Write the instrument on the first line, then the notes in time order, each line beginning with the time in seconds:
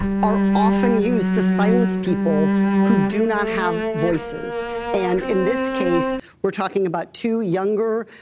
cello
0.00 G3
1.01 F#3
2.07 G3
3.10 A3
4.14 A#3
5.20 C4